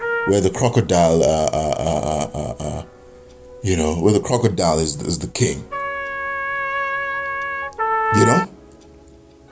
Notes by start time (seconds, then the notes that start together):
0.00 A#4
0.33 B4
5.70 C#5
7.77 A4